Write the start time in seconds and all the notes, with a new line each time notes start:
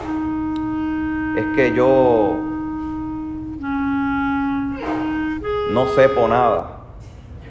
0.00 D#4
3.59 C#4
4.80 D#4
5.41 G#4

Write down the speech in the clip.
es que yo no sepo nada